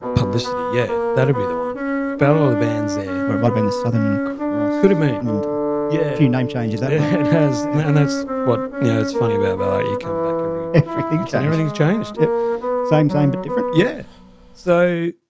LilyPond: \new Staff \with { instrumentName = "bassoon" } { \time 4/4 \tempo 4 = 138 b,4 b4 ais4 b4 | cis'4 d'2 cis'4 | b4 cis'4 d'2 | d1 |
d'2 cis'4 c'4 | cis'4 ais4 b4 e4~ | e4 e'4 gis2 | ais4 b4 fis4 b4 | }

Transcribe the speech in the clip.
Publicity, yeah, that'd be the one. Battle of the Bands there. Or it might have been the Southern Cross. Could have been. Mm. Yeah, A few name changes that yeah, way. it has, and that's what you know. It's funny about Ballarat. You come back every Everything's and changed. everything's changed. Yep. Same, same, but different. Yeah. So